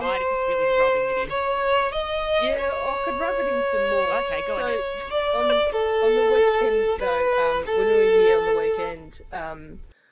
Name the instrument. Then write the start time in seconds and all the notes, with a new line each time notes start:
violin
0.00 C5
1.29 C#5
1.91 D#5
2.58 C#5
5.10 D5
5.72 A4
6.99 B4
7.66 A4